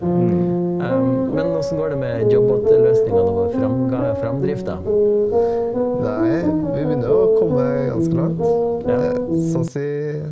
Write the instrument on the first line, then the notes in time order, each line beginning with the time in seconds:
tuba
0.01 F3
0.87 C4
1.33 C#4
2.19 G#3
2.63 A3
3.09 A#3
3.52 C4
3.98 C#4
4.40 F#3
4.85 G#3
5.31 A#3
5.73 B3
6.16 E4
6.42 D#4
6.62 C#4
6.83 B3
7.07 A3
7.49 B3
7.93 E3
8.39 A#3
8.85 B3
9.27 E3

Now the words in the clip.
Um, men hvordan går det med jobbåtløsningene og framga- framdrifta? Nei, vi begynner å komme ganske langt. Ja. Eh, Så å si